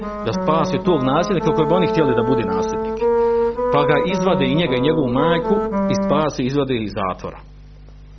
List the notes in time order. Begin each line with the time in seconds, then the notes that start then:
0.00 G#3
0.31 F#3
0.83 G#3
1.38 A3
2.98 A#3
3.54 B3
4.07 F#3
4.64 B2
5.15 B3
5.42 A3
5.70 G3